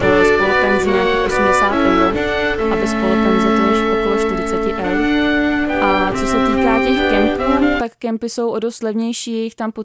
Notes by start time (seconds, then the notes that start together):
0.00 D4 F#4 A4 D5
0.40 B3 B4
0.85 A#3 C#5 F#5
1.28 B3 B4 D5
1.68 C#4 E4 A4 E5
2.13 D4 F#5
2.57 A3 C#4 E5
4.82 D4 F#5
5.67 B3 G4 G5
6.11 C4 E5
6.56 G5
6.95 B3 D4
7.38 C4 E5
7.59 D4 F5